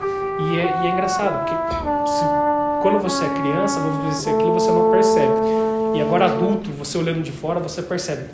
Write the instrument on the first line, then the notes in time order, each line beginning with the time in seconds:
trombone
0.00 G4
0.62 F#4
1.23 E4
1.83 D4
3.05 C#4
4.23 A3